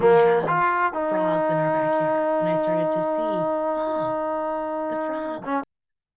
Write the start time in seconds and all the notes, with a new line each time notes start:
0.00 A#3
0.47 F4
0.93 D#4
5.44 C#4